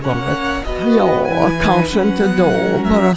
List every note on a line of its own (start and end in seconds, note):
0.00 0.62 A#3
0.00 0.64 C#4
0.00 0.63 C#5
0.00 0.64 F#5
0.64 1.28 B3
0.64 1.28 F#4
0.64 2.52 B4
0.64 1.24 D#5
1.24 1.90 E3
1.24 1.59 E4
1.24 1.87 G#5
1.59 1.90 D#4
1.90 3.13 F#3
1.90 2.21 C#4
1.90 2.83 F#5
2.21 2.52 B3
2.52 3.13 C#4
2.52 3.13 A#4
2.83 3.13 E5